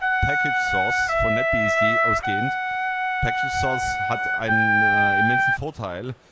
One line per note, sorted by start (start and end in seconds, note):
0.00 1.08 F#5
1.08 2.19 E5
2.22 4.44 F#5
4.46 5.57 G5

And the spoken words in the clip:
Package Source von NetBSD ausgehend. Package Source hat einen äh, immensen Vorteil.